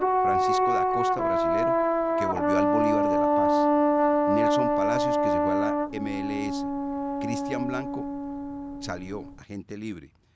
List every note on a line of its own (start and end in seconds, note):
0.00 1.18 F#4
1.18 2.35 E4
2.36 5.88 D4
5.88 9.40 C#4